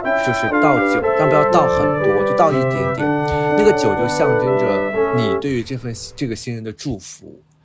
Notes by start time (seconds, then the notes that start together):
0.00 C#4 E4 E5 G5
0.48 D4 F4 A4 F5
0.75 G4 B4
1.00 A3 A4 C5 E5
1.22 G3
1.50 F3 D5
1.76 D3
1.96 G3 G4 B4
2.49 C3 C5 E5
2.74 B4
2.96 D3 D4 A4 F#5
3.49 D4
3.69 C#4
3.96 B3 B4
4.20 A3
4.44 G3 E5
4.94 A3 C#4 A4
5.19 G4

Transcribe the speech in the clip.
就是倒酒，但不要倒很多，就倒一点点，那个酒就象征着。你对于这份这个新人的祝福，